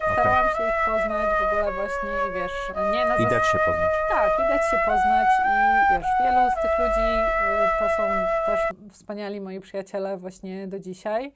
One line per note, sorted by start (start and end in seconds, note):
0.00 0.54 D#5
0.54 1.08 E5
1.08 1.63 D#5
1.65 2.73 C#5
2.73 4.37 D#5
4.37 4.89 E5
4.89 5.43 F#5
5.43 5.98 G5
6.01 6.55 F#5
6.55 8.71 E5